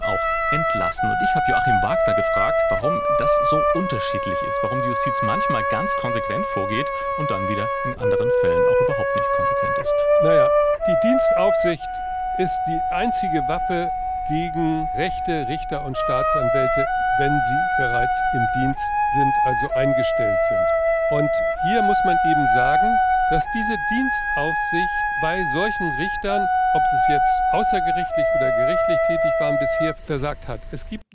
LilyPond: \new Staff \with { instrumentName = "flute" } { \time 4/4 \tempo 4 = 64 e''4 fis''4 e''4 d''4 | cis''1~ | cis''8 b'4 cis''4 d''4 e''8~ | e''8 fis''2.~ fis''8~ |
fis''4 dis''8 e''8 fis''2 | gis''4 e''2 fis''4~ | fis''4 gis''2. | fis''2 e''2 | }